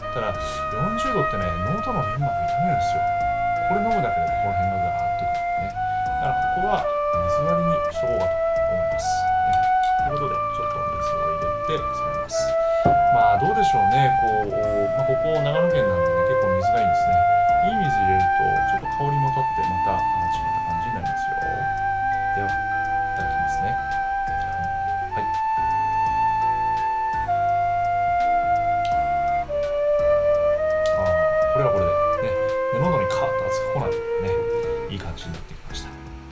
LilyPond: \new Staff \with { instrumentName = "flute" } { \time 4/4 \tempo 4 = 55 dis''2 f''2~ | f''4~ f''16 fis''4 d''4 e''8.~ | e''16 fis''4 d''2 e''8 f''16~ | f''16 g''4 e''4 c''4 f''8.~ |
f''16 g''4 a''2 g''8.~ | g''2. a''4~ | a''4 f''2 d''4 | dis''4 d''8 c''4. ais'4 | }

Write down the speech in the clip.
ただ 40度ってね喉の粘膜痛めるんですよ。これ飲むだけでここら辺がガーッとくるね。だからここは水割りにしとこうかと思います、ね、ということでちょっと水を入れて詰めます。まあどうでしょうね。こう、まあ、ここ長野県なんでね結構水がいいんですね。いい水入れるとちょっと香りも立ってまた違った感じになりますよ。ではいただきますね。あこれはこれでねで喉にカーッと熱くこないねいい感じになってきました。